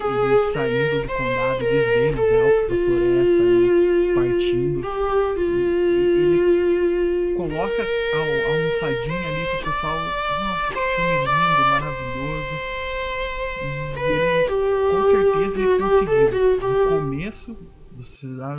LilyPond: \new Staff \with { instrumentName = "viola" } { \time 4/4 \tempo 4 = 112 gis'4 ais'4 c''4 ais'4 | a'4 f'2.~ | f'4 g'4 f'2~ | f'2 ais'2~ |
ais'4 c''4 d''2 | c''4 d''4 c''2~ | c''2 b'4 g'4~ | g'4 fis'8 g'8 a'8 fis'8 g'4 | }